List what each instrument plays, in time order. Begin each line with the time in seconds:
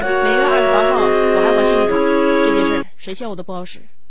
0.00 cello A#3, clarinet F#4 C#5 F#5
0.48 clarinet E5
0.95 cello C4, clarinet G#4 D#5
1.87 cello C#4, clarinet E4 C#5